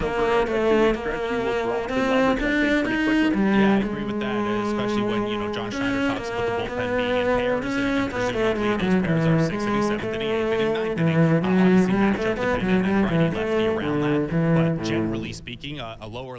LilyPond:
\new Staff \with { instrumentName = "cello" } { \time 4/4 \tempo 4 = 126 ais4 a4 ais2 | c'4 d'4 dis'4 g4 | gis1 | cis'4 ais4 b2 |
cis'4 b8 a8 gis8 fis8 e4 | gis4 a2 e4 | fis4 g8 a8 b8 fis8 g8 e8 | a4 d4 e4 a,4 | }